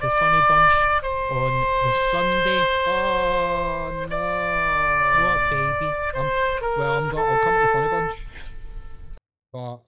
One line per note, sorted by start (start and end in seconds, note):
0.00 1.02 D5
1.02 4.07 C5
4.10 6.13 D5
6.13 6.61 C5
6.61 7.12 A#4
7.16 8.17 A4